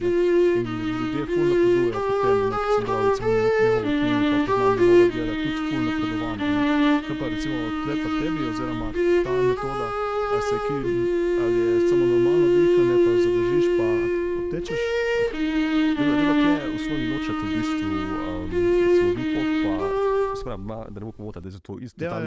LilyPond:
\new Staff \with { instrumentName = "viola" } { \time 4/4 \tempo 4 = 94 f'4 dis'4 f'4 g'4 | gis'8 g'8 a'4 d'4 g'8 f'8 | dis'2 d'4 dis'4~ | dis'2 f'8 fis'8 gis'4~ |
gis'4 f'2.~ | f'2. ais'4 | dis'4 d'4 dis'2~ | dis'4 f'4 dis'4 g'4 | }